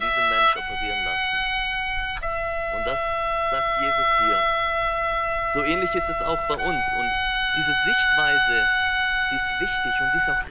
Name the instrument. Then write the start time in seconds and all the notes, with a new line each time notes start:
oboe
0.00 E5
0.55 F#5
2.21 E5
6.58 F#5